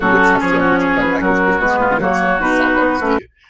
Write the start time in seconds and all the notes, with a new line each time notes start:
0.00 F#3 C#4 F#4 A4
0.40 F3 G#4 C#5
0.60 F#4
0.79 G#4
1.00 B4
1.20 F#3 F#4 A#4
1.59 G#3 B3 B4
1.79 F4
1.99 F#3 A#3 F#4 C#5
2.39 B2 D#4 B4
2.78 B3
3.00 A3 C#4